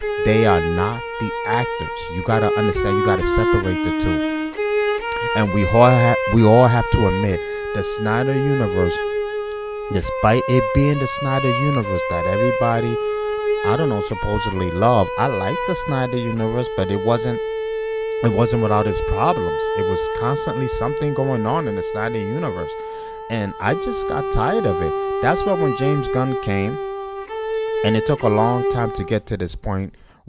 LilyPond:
\new Staff \with { instrumentName = "violin" } { \time 4/4 \tempo 4 = 66 gis'4 ais'4. gis'8 fis'8 f'8 | dis'4 gis'8 ais'8 c''4 ais'4 | gis'2. c''4 | cis''4 c''4 gis'4. ais'8 |
b'2 a'2~ | a'1~ | a'2 g'2~ | g'2 a'4 g'4 | }